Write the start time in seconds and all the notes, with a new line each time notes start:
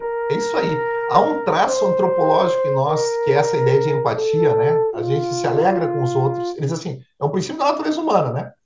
0.00 A#4
1.65 C5
2.86 A#4
4.14 A4
4.93 F4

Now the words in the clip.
É isso aí. Há um traço antropológico em nós, que é essa ideia de empatia, né? A gente se alegra com os outros. Eles, assim, é um princípio da natureza humana, né?